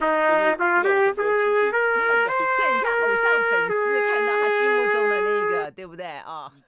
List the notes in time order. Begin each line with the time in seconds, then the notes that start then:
0.01 D#4
0.59 F4
0.84 G4
1.17 G#4
1.72 A#4
2.28 C5
2.84 A#4
3.69 G#4